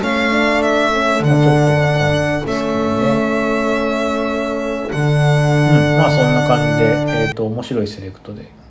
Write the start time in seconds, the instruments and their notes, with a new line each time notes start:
0.00 double bass A3, horn C#4, clarinet A4, violin F5
0.31 horn D4
0.62 violin E5
0.91 horn C#4
1.20 double bass D3, horn D4, violin F#5
2.44 double bass A3, horn C#4, violin E5
4.91 double bass D3, horn D4, violin F#5
7.07 violin G5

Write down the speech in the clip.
まあちょっと分かんないですけども。うん。まあそんな感じで、えーと、面白いセレクトで